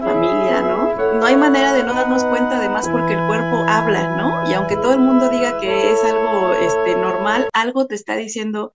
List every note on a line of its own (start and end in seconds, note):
0.00 0.47 C#4
0.00 1.88 E4
0.00 0.95 G#4
0.00 0.94 E5
0.47 0.94 B3
0.96 1.89 A3
0.96 1.87 C#5
0.96 2.83 F#5
1.87 2.82 B3
1.87 2.83 D#4
1.87 5.62 B4
2.82 4.70 E3
2.82 7.50 E4
2.82 4.71 G#5
4.70 5.63 G#3
4.70 5.64 E5
5.63 7.50 A3
5.63 7.50 A4
5.63 7.50 C#5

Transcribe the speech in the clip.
familia, ¿no? No hay manera de no darnos cuenta, además, porque el cuerpo habla, ¿no? Y aunque todo el mundo diga que es algo este, normal, algo te está diciendo